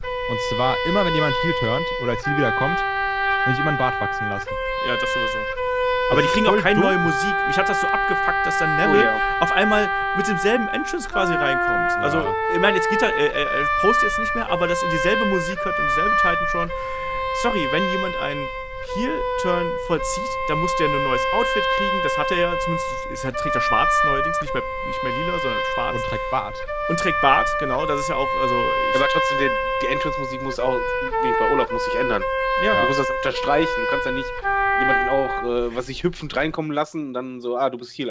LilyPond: \new Staff \with { instrumentName = "oboe" } { \time 4/4 \tempo 4 = 54 b'2 g'2 | c''4 b'4 g'2~ | g'2 f'4 a'4 | d''4 c''4 d''4 c''4~ |
c''4 b'4 c''2~ | c''4 d''4 c''2 | d''4 c''2~ c''8 b'8 | a'8 b'8 c''4 b'4 g'4 | }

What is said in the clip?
Und zwar immer, wenn jemand Heal turnt oder als Heal wiederkommt, haben sich immer ein Bart wachsen lassen. Ja, das sowieso. Aber die kriegen auch keine dumm. neue Musik. Mich hat das so abgefuckt, dass dann Neville oh, ja. auf einmal mit demselben Entrance quasi reinkommt. Ja. Also, ich meine, jetzt geht er, er, er post jetzt nicht mehr, aber dass er dieselbe Musik hat und dieselbe Titantron. Sorry, wenn jemand einen Heel-Turn vollzieht, dann muss der ein neues Outfit kriegen. Das hat er ja, zumindest ist, trägt er schwarz neuerdings, nicht mehr, nicht mehr lila, sondern schwarz. Und trägt Bart. Und trägt Bart, genau. Das ist ja auch, also. Ja, aber trotzdem, die, die Entrance-Musik muss auch, bin ich bei Olaf, muss sich ändern. Ja. Du musst das unterstreichen. Du kannst ja nicht jemanden auch, äh, was sich hüpfend reinkommen lassen und dann so, ah, du bist hier,